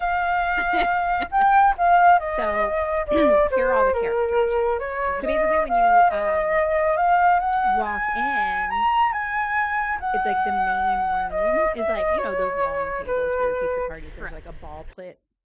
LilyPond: \new Staff \with { instrumentName = "flute" } { \time 4/4 \tempo 4 = 138 f''2. g''4 | f''4 dis''2 d''4 | c''4 ais'2 cis''4 | dis''4 f''4 dis''2 |
f''4 fis''4 gis''2 | ais''4 gis''2 fis''4~ | fis''2 dis''4 e''8 dis''8 | cis''2 b'2 | }